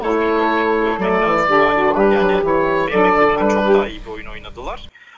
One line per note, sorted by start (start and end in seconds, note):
0.00 0.98 A3
0.00 0.97 E4
0.00 1.45 A4
0.00 0.99 C#5
0.97 1.22 F#3
0.97 1.45 A3
0.97 1.94 D5
1.24 1.47 E3
1.46 1.95 D3
1.46 2.41 D4
1.46 1.70 G4
1.74 1.95 F#4
1.94 2.19 G3
1.94 2.89 G4
1.94 2.42 B4
2.19 2.42 F#3
2.41 2.91 E3
2.41 2.90 E4
2.41 2.90 C#5
2.89 3.15 F#3
2.89 3.89 D4
2.89 3.62 A4
2.89 3.38 D5
3.15 3.39 D3
3.39 3.87 G3
3.39 3.87 B4
3.64 3.88 G4